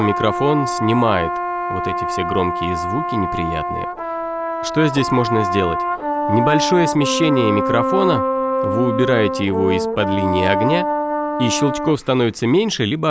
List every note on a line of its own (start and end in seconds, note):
0.00 3.97 F4
3.97 4.97 E4
4.98 5.98 F4
5.99 6.96 D4
6.96 9.46 C4
9.48 9.98 A3
9.98 11.98 D4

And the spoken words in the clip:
микрофон снимает вот эти все громкие звуки неприятные. Что здесь можно сделать? Небольшое смещение микрофона вы убираете его из-под линии огня, и щелчков становится меньше, либо